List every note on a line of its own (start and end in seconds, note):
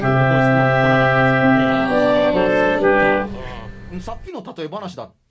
0.00 1.41 C3
0.00 1.88 C4
0.00 2.33 G4
0.00 1.88 E5
1.41 1.88 C4
1.88 2.33 B3
1.88 3.28 D4
1.88 2.33 D5
2.33 2.79 F#3
2.33 2.81 A4
2.33 2.79 C5
2.79 3.25 G3
2.79 3.28 G4
2.79 3.26 B4